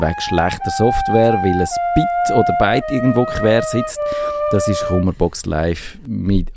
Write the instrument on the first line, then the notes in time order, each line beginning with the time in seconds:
flute
0.00 G#5
0.59 G5
1.69 F5
2.80 D#5
3.94 D5